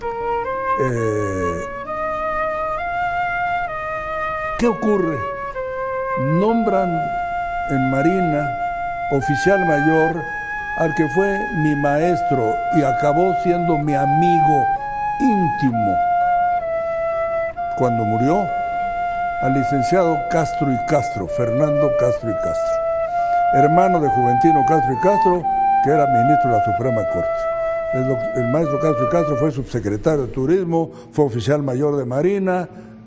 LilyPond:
\new Staff \with { instrumentName = "flute" } { \time 4/4 \tempo 4 = 65 ais'8 c''8 cis''4 dis''4 f''4 | dis''4 cis''4 c''4 f''4~ | f''2 g''4 gis''4~ | gis''4 f''2 g''4 |
gis''4 f''4 e''4 f''4~ | f''2. d''4 | e''4 f''4 g''4 a''8 g''8 | f''4 e''2 d''4 | }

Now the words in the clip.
eh, ¿qué ocurre? Nombran en Marina oficial mayor al que fue mi maestro y acabó siendo mi amigo íntimo cuando murió, al licenciado Castro y Castro, Fernando Castro y Castro, hermano de Juventino Castro y Castro, que era ministro de la Suprema Corte. El, maestro Castro y Castro fue subsecretario de Turismo, fue oficial mayor de Marina